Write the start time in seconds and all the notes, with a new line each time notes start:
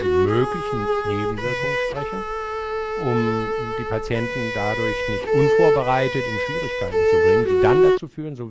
0.00 F#4
0.28 G#4
1.37 B4
1.95 A4
4.14 B4
5.26 A4
5.81 B4
6.91 A4
7.45 F#4